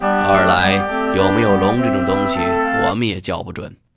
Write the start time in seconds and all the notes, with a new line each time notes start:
0.00 G3 B3 D4 G4
0.30 F#3 A3
0.57 G3 B3 G4 D5
0.87 A3 C4
1.16 B3 D4
1.45 G3 B3
1.75 C4 E5
2.06 B3
2.35 A3 A4
2.63 F5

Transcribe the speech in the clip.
二来有没有龙这种东西，我们也叫不准，